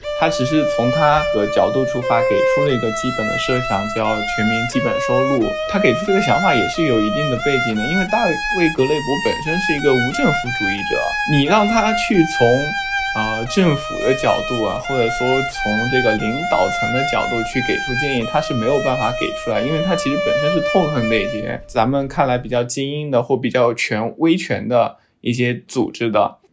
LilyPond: \new Staff \with { instrumentName = "violin" } { \time 4/4 \tempo 4 = 89 d''2. c''4 | e''2 f''4 cis''4 | dis''4 f''4 dis''4 f''8 fis''8 | gis''4 ais''4 gis''8 fis''8 f''8 g''8 |
gis''4 f''4 g''2 | dis''2 f''4 g''4 | f''2 g''4 dis''4~ | dis''4 d''2. | }